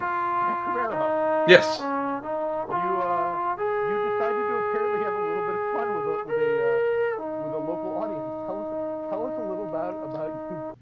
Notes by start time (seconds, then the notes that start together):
0.00 F4
0.90 D#4
1.78 C#4
2.22 D#4
2.71 F4
3.57 G#4
6.28 A#4
7.18 D#4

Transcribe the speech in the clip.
Zach Romero, Yes. you uh, you decided to apparently have a little bit of fun with a with a uh, with a local audience. Tell us tell us a little about about you